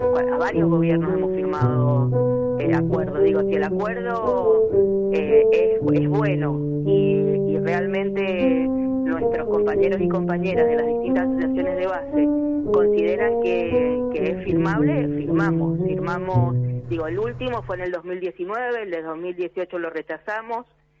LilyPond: \new Staff \with { instrumentName = "tuba" } { \time 4/4 \tempo 4 = 114 b4 e4 fis4 b,4 | b4 e8 fis8 g4 fis4 | b8 a8 g4 a4 d4~ | d4 g2. |
c'4. ais8 gis8 g8 f4 | ais4 c'4 cis'4 d'4 | gis4 ais4 b4 fis8 e8 | d4 e4 fis4 b,4 | }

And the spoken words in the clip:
a varios gobiernos hemos firmado eh, acuerdos. Digo, si el acuerdo eh, es, es bueno y, y realmente nuestros compañeros y compañeras de las distintas asociaciones de base consideran que, que es firmable, firmamos. Firmamos, digo, el último fue en el 2019, el de 2018 lo rechazamos